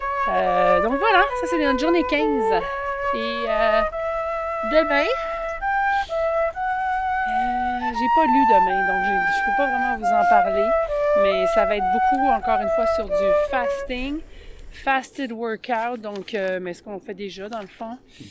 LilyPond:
\new Staff \with { instrumentName = "flute" } { \time 4/4 \tempo 4 = 138 cis''4 d''4 cis''4 b'4~ | b'4 a'4 cis''2 | dis''4 e''2.~ | e''4 g''4 e''4 fis''4~ |
fis''2 a''16 ais''8. a''4 | g''2. f''4 | e''4 d''4 e''4 fis''4 | g''8 fis''8 e''4 d''4 cis''4 | }